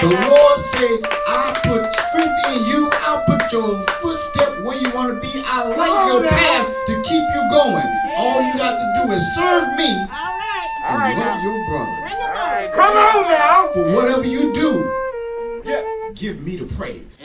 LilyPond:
\new Staff \with { instrumentName = "flute" } { \time 4/4 \tempo 4 = 119 c''2 d''4 e''4 | f''4 d''4 e''4 d''4~ | d''2. e''4 | c''2 f''4 g''4 |
a''4 f''4 g''2 | a''1 | g''8 f''8 dis''4 f''4 d''4 | ais'4 c''4 ais'4 a'4 | }